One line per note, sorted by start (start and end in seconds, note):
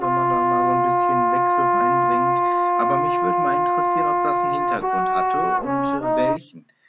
0.00 4.80 F4
4.81 5.61 F#4
5.62 6.01 C#4
6.01 6.37 D#4